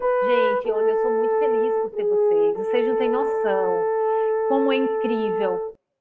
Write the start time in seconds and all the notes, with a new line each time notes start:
0.00 B4
0.64 A4
1.93 G#4
2.55 A4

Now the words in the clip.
Gente, olha, eu sou muito feliz por ter vocês. Vocês não têm noção como é incrível